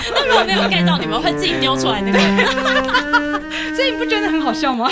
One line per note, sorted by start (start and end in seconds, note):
0.01 0.24 A#3
0.24 0.48 A3
0.50 0.73 G3
0.73 0.97 F3
0.98 1.22 D#3
1.24 1.47 D3
1.47 1.96 C3
1.96 2.43 G3
2.43 2.92 C4
2.93 3.41 D4
3.41 4.74 D#4